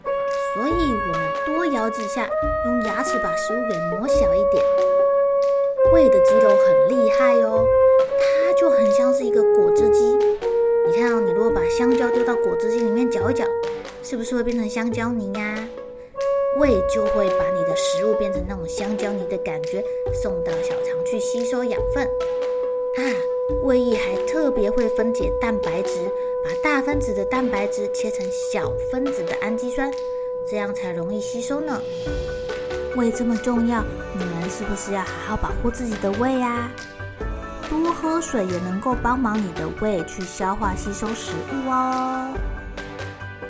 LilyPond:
\new Staff \with { instrumentName = "horn" } { \time 4/4 \tempo 4 = 52 cis''2 dis''4. cis''8~ | cis''4 c''4 cis''8 c''8 cis''4 | gis'4 ais'2. | b'2 cis''2 |
b'1~ | b'1~ | b'1~ | b'1 | }